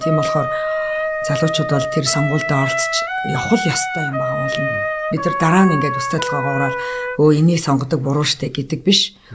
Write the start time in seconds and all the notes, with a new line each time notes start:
0.00 D#5
2.05 E5
3.07 F#5
4.12 D#5
5.16 C#5
6.17 B4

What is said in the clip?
Тийм болохоор залуучууд бол тэр сонгуультай оролцож явах л ёстой юм байгаа болно бид нар дараа нь ингээд толгоогоо ураал өө энийг сонгодог буруу штэ гэдэг биш.